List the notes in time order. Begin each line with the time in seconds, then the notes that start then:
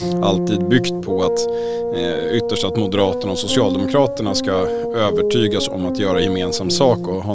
0.00 F3
1.06 A#3
2.94 B3
3.48 C4
3.96 C#4
4.25 C4
4.51 A#3
5.05 G#3
5.57 C#4
5.81 C4
6.10 A#3
6.65 F3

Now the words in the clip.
alltid byggt på att eh, ytterst att Moderaterna och Socialdemokraterna ska övertygas om att göra gemensam sak och ha